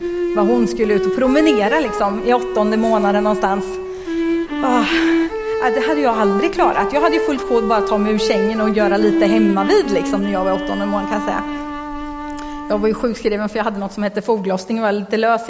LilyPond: \new Staff \with { instrumentName = "viola" } { \time 4/4 \tempo 4 = 147 f'2 fis'4 gis'4 | ais'8 gis'8 fis'2.~ | fis'2 e'4 d'4 | e'4 a'2 g'4 |
f'8 g'8 a'4 g'2 | a'4 g'8 f'8 e'4. d'8 | cis'4 d'2.~ | d'1 | }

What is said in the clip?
vad hon skulle ut och promenera liksom, i åttonde månaden någonstans. Oh, det hade jag aldrig klarat. Jag hade ju fullt sjå bara ta mig ur sängen och göra lite hemmavid liksom, när jag var åttonde månaden. kan jag säga. Jag var ju sjukskriven för jag hade något som hette foglossning, och var lite lös